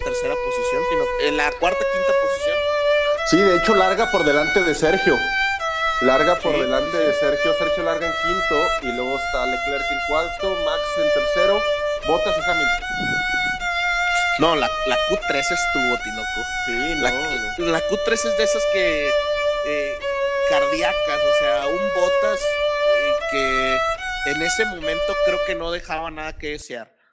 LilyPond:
\new Staff \with { instrumentName = "violin" } { \time 4/4 \tempo 4 = 75 b'2 cis''4 d''4 | e''4 fis''4 g''4 e''4 | d''2 e''4 f''4~ | f''4 d''2 dis''8 f''8 |
fis''4 f''4 dis''4 f''4 | fis''2 d''2~ | d''4 cis''4 d''4 cis''4 | d''4 e''4 fis''4 d''4 | }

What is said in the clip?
tercera posición, en la cuarta quinta posición. Sí, de hecho larga por delante de Sergio. Larga por delante de Sergio. Sergio larga en quinto y luego está Leclerc en cuarto, Max en tercero Botas y Hamilton. No, la, la Q3 estuvo, Tinoco. Sí, no. La, Q3 es de esas que. Eh, cardíacas, o sea, un Botas eh, que en ese momento creo que no dejaba nada que desear.